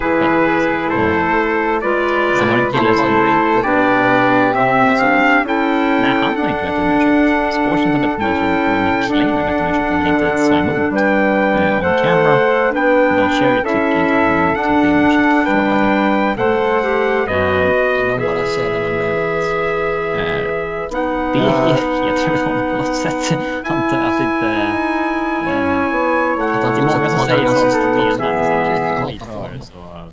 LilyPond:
<<
  \new Staff \with { instrumentName = "trumpet" } { \time 4/4 \tempo 4 = 66 b'4 c''4 d''4 c''4 | d''4 e''8 f''8 g''4 fis''4~ | fis''4 g''4 fis''2 | g''4 fis''4 g''4 e''4 |
fis''4 g''4 fis''4 dis''4 | e''2. fis''4~ | fis''2 gis''2~ | gis''4 fis''2 e''4 | }
  \new Staff \with { instrumentName = "flute" } { \time 4/4 gis'4 a'4 b'4 a'4 | g'2 a'2~ | a'1 | b'4 c''4 b'4 a'4~ |
a'4 b'4 c''4 b'4~ | b'1~ | b'1 | cis''2 b'8 a'8 gis'4 | }
  \new Staff \with { instrumentName = "clarinet" } { \time 4/4 e'2 f'4 e'4 | d'4 c'8 d'8 e'4 d'4~ | d'4 e'4 d'2~ | d'4 a'4 d'4 e'4 |
d'2 a'8 g'8 fis'4 | gis'2. dis'4~ | dis'2 e'2~ | e'2 dis'4 b4 | }
  \new Staff \with { instrumentName = "bassoon" } { \time 4/4 e4 a4 gis4 a4 | b4 c'4 cis'4 d'4~ | d'4 cis'4 d'4 d4 | g4 a4 b4 cis'4 |
d'4 g4 a4 b4 | e2. b4~ | b2 e'4 dis'4 | cis'8 b8 a4 b4 e4 | }
>>